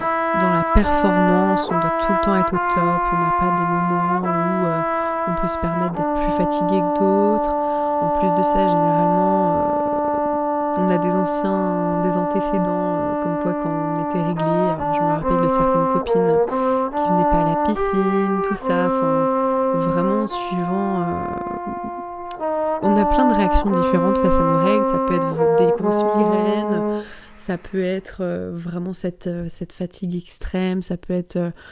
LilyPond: \new Staff \with { instrumentName = "trombone" } { \time 4/4 \tempo 4 = 71 e'4 d'4 e'4 f'4~ | f'4 e'2 d'4~ | d'1~ | d'1~ |
d'4 dis'8 d'8 c'4 ais8 c'8 | d'4 g'4 c'2 | f'2~ f'8 dis'8 d'4 | c'2 ais8 gis4. | }